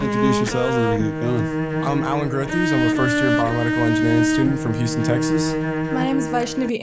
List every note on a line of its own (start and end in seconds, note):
0.00 0.46 G#3
0.50 0.99 A#3
0.99 2.48 D#3
2.48 2.95 D#4
2.95 3.45 D4
3.48 4.46 D#4
4.46 6.69 D#3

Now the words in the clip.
introduce yourselves and then we can get going? I'm Alan Grothes. I'm a first year biomedical engineering student from Houston, Texas. My name is Vaishnavi